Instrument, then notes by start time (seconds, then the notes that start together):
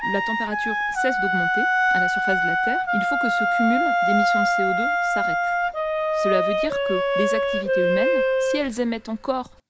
clarinet
0.00 A#5
0.48 G#5
0.95 F#5
2.85 F5
5.73 D#5
6.69 C#5
7.65 C5